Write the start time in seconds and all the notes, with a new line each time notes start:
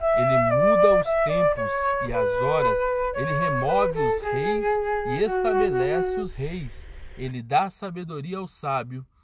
0.00 E5
0.50 D5
1.05 E5
1.28 D5
1.56 C#5
2.12 B4
3.13 C#5
3.67 B4
3.94 A4
4.22 G#4
5.23 F#4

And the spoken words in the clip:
Ele muda os tempos e as horas, ele remove os reis e estabelece os reis. Ele dá sabedoria ao sábio